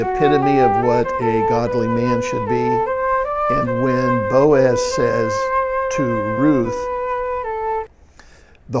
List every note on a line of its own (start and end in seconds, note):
0.01 0.41 F#4
0.41 0.82 G4
0.82 1.02 A4
1.04 1.21 C5
1.21 1.61 A4
1.65 2.46 B4
2.46 2.86 A4
2.86 3.24 C5
3.24 3.65 D5
3.66 4.47 C5
4.51 4.90 B4
4.90 6.63 C5
6.64 7.43 B4
7.43 7.84 A4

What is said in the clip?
epitome of what a godly man should be. And when Boaz says to Ruth, the